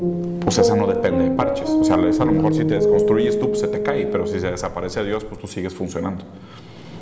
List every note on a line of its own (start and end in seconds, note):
0.00 0.55 F3
0.55 1.09 A#3
1.10 1.37 C4
1.39 1.63 C#4
1.63 2.17 D#4
2.20 2.74 D#3
2.74 4.38 G#3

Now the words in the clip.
pues esa no depende de parches. O sea, a lo mejor si te desconstruyes tú, pues se te cae, pero si se desaparece Dios, pues tú sigues funcionando.